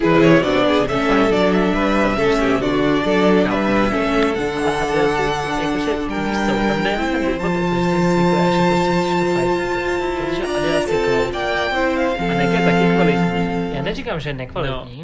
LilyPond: <<
  \new Staff \with { instrumentName = "violin" } { \time 4/4 \tempo 4 = 138 b'8 cis''8 d''4 e''4 d''8 e''8~ | e''2 d''2 | e''2 fis''2~ | fis''2 g''2~ |
g''4 a''2.~ | a''1 | ais''4 a''4 g''4. f''8~ | f''1 | }
  \new Staff \with { instrumentName = "violin" } { \time 4/4 gis'4 fis'8 gis'8 a'2 | b'4 a'8 g'8 fis'4 a'4 | b'4 a'2.~ | a'2 ais'2 |
c''1~ | c''1 | d''4 a'4 d''4 c''4 | a'1 | }
  \new Staff \with { instrumentName = "viola" } { \time 4/4 e'4 d'4 cis'4 d'4~ | d'4 cis'4 d'2~ | d'4 cis'4 d'2~ | d'1 |
e'4 f'2.~ | f'1~ | f'2. e'4 | c'1 | }
  \new Staff \with { instrumentName = "cello" } { \time 4/4 e4 b4 a8 g8 fis4 | g4 a4 d4 fis4 | g4 a4 d2~ | d2 g2 |
c'4 f2.~ | f2 f'4 e'4 | d'4 c'4 ais4 c'4 | f1 | }
>>